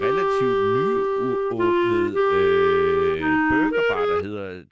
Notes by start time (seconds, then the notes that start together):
0.00 G4
1.56 F4
2.12 G4
3.19 D#4
3.71 A#4
3.94 G#4